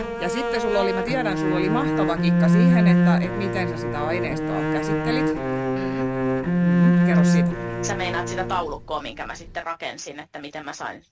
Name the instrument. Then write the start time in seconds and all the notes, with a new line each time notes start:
cello
0.00 A#3
1.09 D#3
2.16 F3
3.23 A#2
4.29 D#3
5.36 C3
6.45 F3
7.50 A#2